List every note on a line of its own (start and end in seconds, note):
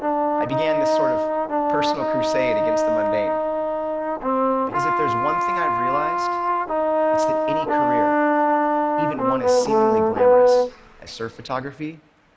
0.00 0.49 D4
0.49 1.49 D#4
1.49 1.97 D4
1.97 4.20 D#4
4.21 4.71 C4
4.73 6.67 F4
6.67 7.67 D#4
7.68 9.17 D4
9.18 9.40 C4
9.40 9.65 B3
9.66 10.15 A3
10.17 10.67 B3